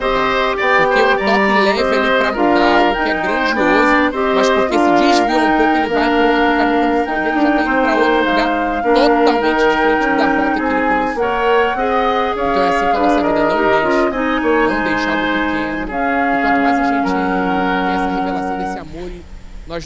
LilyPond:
<<
  \new Staff \with { instrumentName = "flute" } { \time 4/4 \tempo 4 = 102 dis''4 g''4 ais''4 dis''4 | f''4 g''2 dis''4 | f''4 g''4 f''2 | g''2 f''2 |
g''2 gis''4 fis''4~ | fis''4 f''4. dis''4. | gis''2. f''4~ | f''4 fis''2. | }
  \new Staff \with { instrumentName = "oboe" } { \time 4/4 c''4 d''8 c''8 d''4 c''4 | ais'4. c''8 d''4 c''4 | ais'1~ | ais'4 c''2 ais'4~ |
ais'2 gis'4 cis''4 | dis''4 cis''4 b'8 ais'4. | dis''8 cis''8 c''2 gis'4~ | gis'4 ais'2. | }
  \new Staff \with { instrumentName = "clarinet" } { \time 4/4 g'1 | f'4 dis'4 d'4 g'4 | f'4 dis'4 d'2 | dis'2. d'4 |
dis'2. ais'4 | gis'2. g'8 f'8 | dis'2. cis'4~ | cis'1 | }
  \new Staff \with { instrumentName = "bassoon" } { \time 4/4 c'4 b4 g4 c'4 | d'4 dis'4 b4 c'4 | d'4 dis'4 ais2 | dis'8 d'8 c'8 ais8 gis4 ais4 |
dis4 cis'4 c'4 ais4 | c'4 cis'4 d'4 dis'8 cis'8 | c'8 ais8 gis2 cis'4 | cis4 fis2. | }
>>